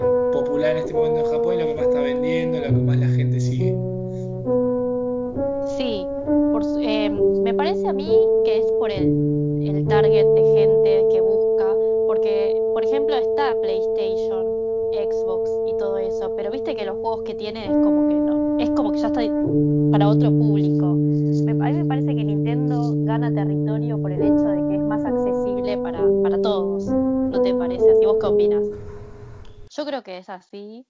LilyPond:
\new Staff \with { instrumentName = "tuba" } { \time 4/4 \tempo 4 = 67 b4 ais4 b4 b,4 | fis4 b4 cis'4 d'4 | g4 a4 d4 a4~ | a1~ |
a2.~ a8. d'16~ | d'4.~ d'16 d2~ d16~ | d2. d'4 | b4 g4 c'8 b8 a8 gis8 | }